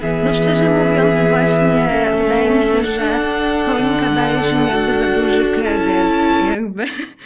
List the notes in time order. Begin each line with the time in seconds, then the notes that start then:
0.00 E3 B3 G#4 E5
1.88 A3 C#4 A4
2.81 D4 F#5
3.78 D3
4.70 D4 F#4
5.63 C#4 E4 A5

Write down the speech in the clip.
No szczerze mówiąc właśnie wydaje mi się, że Paulinka dajesz im jakby za duży kredyt, jakby.